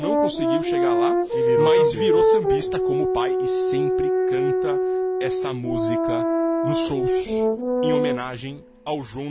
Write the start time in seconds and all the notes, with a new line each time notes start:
0.00 D4
0.33 E4
0.62 F4
1.29 A#4
1.96 A4
2.43 G4
2.59 F#4
5.62 E4
6.92 F#4
7.26 A3
7.57 B3